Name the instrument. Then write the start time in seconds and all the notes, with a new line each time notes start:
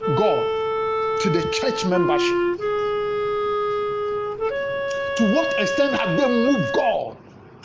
clarinet
0.00 A4
1.91 F4
2.58 G#4
4.38 A4
4.50 C#5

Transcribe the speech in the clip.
God to the church membership? To what extent have they moved God?